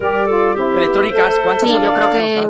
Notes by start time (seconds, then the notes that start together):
0.00 G3 G4 A#4 D5
0.26 F4 A4
0.54 C4 E4 G4 E5
0.83 B3
1.08 A3 A4 C5
1.66 D4 D5 F5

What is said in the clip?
Electronic Arts, ¿cuántas Sí, yo creo que-?